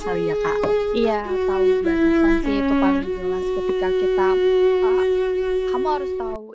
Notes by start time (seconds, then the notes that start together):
0.00 G#4
1.25 F#4
1.84 E4
2.43 C#4
3.02 F#4